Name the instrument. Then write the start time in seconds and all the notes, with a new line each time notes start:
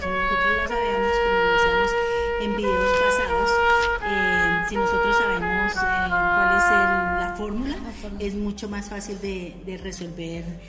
oboe
0.00 C#5
0.68 A#4
2.62 B4
3.28 A#4
4.01 G#4
4.74 A#4
5.40 G#4
5.75 F#4
6.08 F4